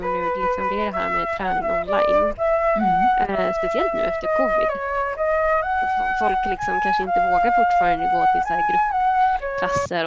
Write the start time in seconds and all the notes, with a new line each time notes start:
0.01 B4
0.92 E5
1.41 F#5
1.61 E5
1.86 D5
2.37 E5
2.79 F#5
3.32 E5
4.22 D#5
4.69 C#5
5.16 D#5
5.62 F#5
6.57 G#5
7.06 F5
7.96 F#5
8.44 G#5
8.91 F#5
9.40 C#5